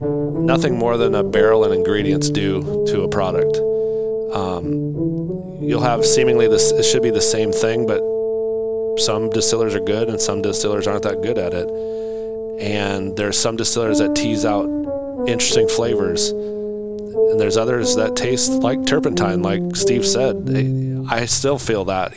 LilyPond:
\new Staff \with { instrumentName = "tuba" } { \time 4/4 \tempo 4 = 91 d8 e8 fis8 g8 a4 d4 | gis4 a2 d8 e8 | fis8 d8 a2.~ | a1~ |
a1~ | a4 d'4. cis'8 b8 a8 | gis2 a4 b4 | c'4 f4 g4 c4 | }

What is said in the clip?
nothing more than a barrel and ingredients do to a product. Um, you'll have seemingly this it should be the same thing, but some distillers are good and some distillers aren't that good at it. And there's some distillers that tease out interesting flavors and there's others that taste like turpentine, like Steve said. I- still feel that.